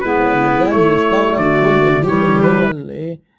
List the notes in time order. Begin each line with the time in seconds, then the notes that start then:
0.00 G#3 B3 E4 B4
0.70 A3 C#5
1.36 D3 F#4 D5
2.02 E3 G3 G4 C#5
2.41 B4